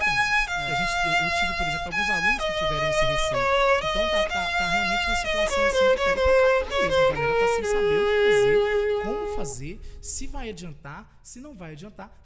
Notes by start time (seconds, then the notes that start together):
0.00 G#5
0.47 F5
1.91 G#5
2.38 D#5
3.33 C#5
3.81 D#5
4.29 F5
5.24 D#5
5.49 C#5
5.72 C5
5.96 C#5
6.15 C5
6.70 C#5
6.89 C5
7.15 A#4
7.61 G#4